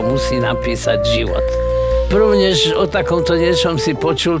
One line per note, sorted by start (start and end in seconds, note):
0.00 0.82 C5
0.83 1.25 D5
1.27 2.09 C5
2.09 2.50 B4
2.50 2.91 A4
2.94 3.74 B4
3.74 3.95 A4
3.97 4.17 G4